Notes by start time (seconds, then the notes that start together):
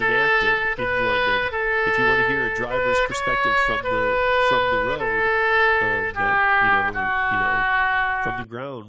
0.00 A4
0.77 B4
1.51 A4
2.70 B4
3.10 C#5
3.83 B4
4.98 A4
6.14 G4
6.93 F#4